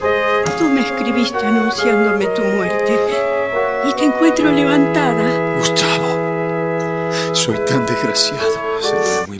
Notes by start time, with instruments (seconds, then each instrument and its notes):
0.00 tuba G#3, trombone G#4, horn C5, trumpet D#5
0.41 tuba C#4, horn C#5, trumpet F5
0.88 tuba C4
1.32 tuba A#3, trombone F#4, trumpet F#5
1.77 tuba G#3, trombone G#4, trumpet F5
2.20 tuba F#3, trombone A#4, trumpet D#5
2.61 tuba G#3, trombone G#4, horn C5
3.07 tuba C#4, horn C#5, trumpet E5
3.53 tuba A#3, trombone F#4
3.94 tuba B3, horn B4, trumpet D#5
4.38 tuba E3, trombone G#4, trumpet E5
7.49 tuba G#3, trombone E4, trumpet B4
8.37 tuba A3, horn A4, trumpet C#5
8.81 tuba G#3, trombone F#4, trumpet D5
9.03 tuba F#3